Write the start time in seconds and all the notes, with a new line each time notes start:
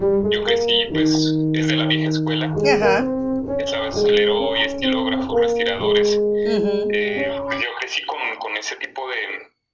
0.00 G3
0.23 G#3
0.46 A#3
0.90 D#3
2.55 G#3
2.81 A#3
2.98 C4
3.47 C#4
3.95 G#3
4.39 C#4
4.82 C4
5.32 A#3
5.79 G#3
7.15 C#4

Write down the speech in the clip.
Yo crecí, pues, es de la vieja escuela. Ya sabes, Leroy, estilógrafos, respiradores. Eh, pues yo crecí con, con ese tipo de,